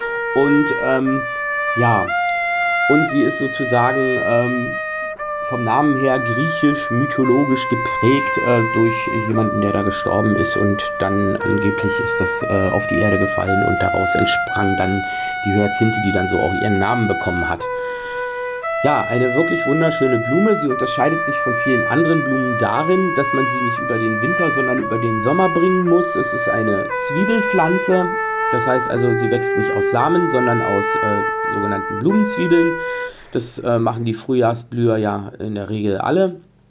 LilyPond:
\new Staff \with { instrumentName = "trumpet" } { \time 4/4 \tempo 4 = 58 ais'4 d''4 f''4 dis''4~ | dis''4 d''2 c''4~ | c''4 d''2 ais'4 | dis''4 f''4 fis''2~ |
fis''4 b'4 e''2 | d''2 cis''4 d''4 | cis''4 d''4 b'4 a'4 | g'4 a'2 b'4 | }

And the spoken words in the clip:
Und ähm, ja, und sie ist sozusagen ähm, vom Namen her griechisch, mythologisch geprägt äh, durch jemanden, der da gestorben ist und dann angeblich ist das äh, auf die Erde gefallen und daraus entsprang dann die Hyazinthe, die dann so auch ihren Namen bekommen hat. Ja, eine wirklich wunderschöne Blume. Sie unterscheidet sich von vielen anderen Blumen darin, dass man sie nicht über den Winter, sondern über den Sommer bringen muss. Es ist eine Zwiebelpflanze. Das heißt also, sie wächst nicht aus Samen, sondern aus äh, sogenannten Blumenzwiebeln. Das äh, machen die Frühjahrsblüher ja in der Regel alle,